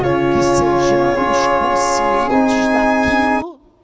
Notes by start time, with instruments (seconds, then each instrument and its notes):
0.00 tuba C#3, trombone C#4, flute F4, violin C#5
1.15 tuba C#4, trombone F4, flute G#4
2.29 tuba C4, trombone D#4, violin G#5